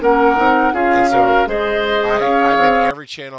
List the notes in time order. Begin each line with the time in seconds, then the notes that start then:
0.00 A#3 C#4 A#4 F#5
0.36 C4 D#4
0.73 C#4 F4 G#4 F5
1.09 F#4 A#4
1.46 G#3 G#4 C5 D#5
2.20 C#4 C#5 F5
2.57 C4